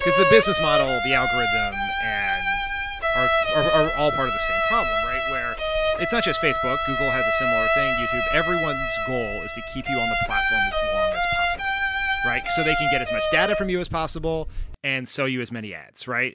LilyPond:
\new Staff \with { instrumentName = "violin" } { \time 4/4 \tempo 4 = 140 cis''4 dis''4 f''2 | g''2. e''4 | dis''4 e''2.~ | e''4 dis''4 e''2~ |
e''1~ | e''2. f''4 | g''4 dis''4 f''4 g''4~ | g''4 f''4. dis''4. | }